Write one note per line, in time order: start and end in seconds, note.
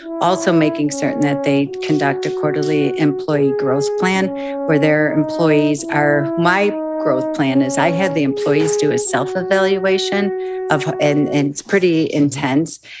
0.00 0.82 E4
0.82 1.64 C#4
1.66 3.28 F#4
3.28 4.11 G#4
4.13 4.94 C#4
4.94 5.76 D#4
5.78 6.58 E4
6.58 7.40 D#4
7.40 8.22 C#4
8.23 9.06 G#4
9.06 11.52 F#4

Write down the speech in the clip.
also making certain that they conduct a quarterly employee growth plan where their employees are my growth plan is I had the employees do a self evaluation of, and, and it's pretty intense